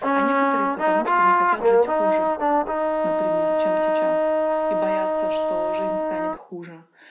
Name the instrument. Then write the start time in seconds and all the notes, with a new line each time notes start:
trombone
0.02 C#4
0.78 D#4
1.06 F4
1.60 A#3
1.86 D#4
2.39 D4
2.67 D#4